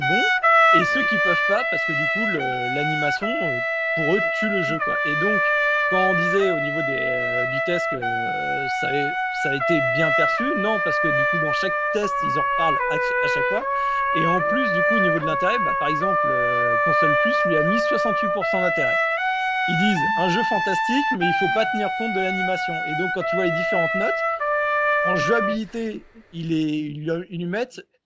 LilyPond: \new Staff \with { instrumentName = "trumpet" } { \time 4/4 \tempo 4 = 75 fis''8 e''8 d''4 e''4 fis''4 | e''2 d''2 | e''2 fis''2 | e''4 d''2 cis''4 |
b'4 cis''4 d''4 cis''4 | d''2. e''4 | fis''4 a''4. g''8 fis''4~ | fis''4 e''4. d''4. | }